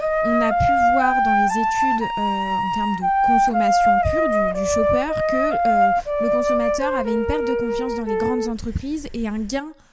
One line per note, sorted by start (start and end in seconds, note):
0.00 0.50 D#5
0.50 0.99 F5
0.99 1.49 G5
1.49 1.99 A5
1.99 3.00 A#5
3.01 3.51 G5
3.52 4.02 F5
4.02 4.53 D#5
4.53 5.04 D5
5.06 5.51 D#5
5.51 6.01 F5
6.05 6.79 D5
6.79 7.04 C5
7.04 8.05 A#4
8.05 8.55 A4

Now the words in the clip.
On a pu voir dans les études euh, en termes de consommation pure du, shopper que euh, le consommateur avait une perte de confiance dans les grandes entreprises et un gain